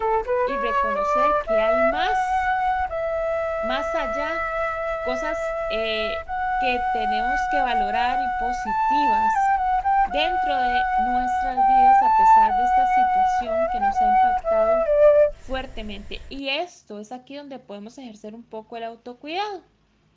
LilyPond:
\new Staff \with { instrumentName = "flute" } { \time 4/4 \tempo 4 = 125 a'8 b'8 cis''4 d''4 e''4 | fis''2 e''2~ | e''1~ | e''4 fis''2.~ |
fis''2 a''4. g''8 | fis''8 g''8 fis''2. | g''4 a''4 fis''2 | e''8 fis''16 g''16 fis''4 e''4 d''4 | }